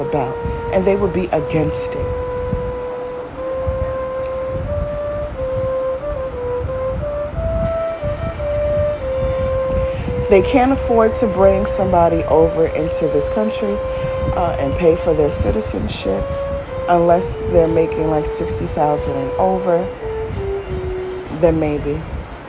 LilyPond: \new Staff \with { instrumentName = "horn" } { \time 4/4 \tempo 4 = 90 ais'2 b'2~ | b'4 c''2 d''4 | c''4 d''16 c''16 b'8 c''8 d''8 e''4 | d''16 e''16 d''4 c''4. b'4 |
c''2 d''4 c''4~ | c''1 | cis''4 c''8 ais'8 a'2 | b'2 a'8 g'8 fis'4 | }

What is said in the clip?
about, and they would be against it. They can't afford to bring somebody over into this country uh, and pay for their citizenship unless they're making like 60,000 and over, then maybe.